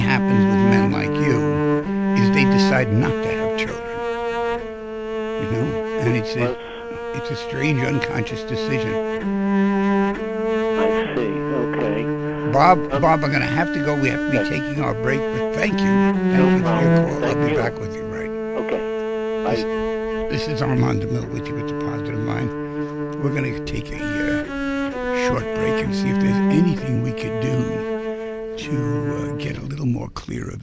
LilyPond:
\new Staff \with { instrumentName = "cello" } { \time 4/4 \tempo 4 = 65 g4 d4 g4 a4 | ais4 a2 ais4~ | ais4 a4 g4 a4 | d2 d'2 |
a4 g8 fis8 e8 d8 a4~ | a2. d4~ | d2 d'8 cis'8 b8 a8 | g4 a2 d4 | }